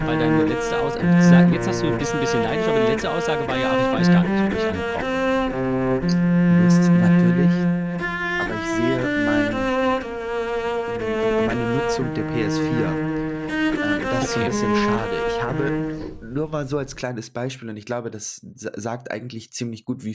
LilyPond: \new Staff \with { instrumentName = "cello" } { \time 4/4 \tempo 4 = 120 dis4 ais4 f4 ais,4 | ais4 a4 ais4 c'4 | f8 g8 a8 ais8 c'4 c4 | f1 |
f'4 e'4 d'4 c'4 | ais2 a4 ais4 | dis2. dis'8 d'8 | c'8 ais8 gis4 ais4 dis4 | }